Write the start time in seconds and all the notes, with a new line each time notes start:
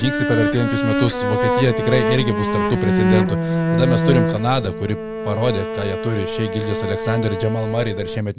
0.00 D4
0.56 C#4
1.11 B3
1.64 A3
2.18 G#3
2.73 F#3
3.26 E3
4.37 A3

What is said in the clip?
žingsnį per artėjančius metus, Vokietija tikrai irgi bus tarptų pretendentų. Tada mes turim Kanadą, kuri parodė, ką jie turi. Šiai Gildžias Aleksandr, Džemal Murray dar šiemet